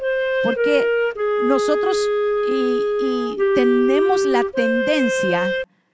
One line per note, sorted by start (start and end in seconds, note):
0.00 0.56 C5
0.56 1.13 A#4
1.15 3.37 G#4
3.37 4.50 G4
4.53 5.64 C5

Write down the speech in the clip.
Porque nosotros y, tenemos la tendencia